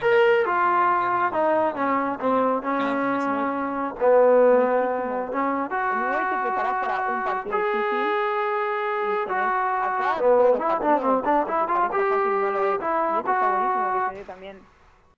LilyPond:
\new Staff \with { instrumentName = "trombone" } { \time 4/4 \tempo 4 = 136 ais'4 f'2 dis'4 | cis'4 c'4 cis'2~ | cis'4 b2. | cis'4 fis'2.~ |
fis'4 gis'2.~ | gis'4 fis'2 b4 | e'8 d'8 c'8 d'8 e'8 f'8 g'4~ | g'4 e'4 fis'2 | }